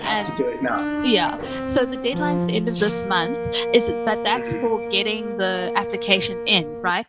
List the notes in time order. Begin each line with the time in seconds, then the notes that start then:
0.00 D#4
0.69 D4
1.43 C4
2.13 F3
2.84 A#3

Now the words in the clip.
have and to do it now. yeah, so the deadline's the end of this month. Is but that's Mhm. for getting the application in, right?